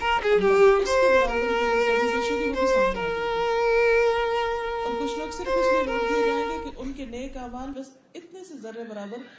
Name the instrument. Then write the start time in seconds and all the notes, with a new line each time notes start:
violin
0.00 A#4
0.22 G#4
0.41 G4
0.86 C5
1.27 A#4
2.54 C5
2.94 A#4
5.44 C5
5.86 A#4